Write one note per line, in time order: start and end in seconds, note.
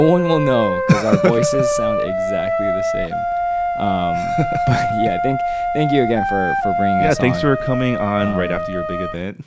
0.00 1.02 C5
1.05 2.05 D5
2.05 3.07 E5
3.09 6.14 F5
6.14 6.61 G5
6.61 7.12 F5
7.13 9.16 D#5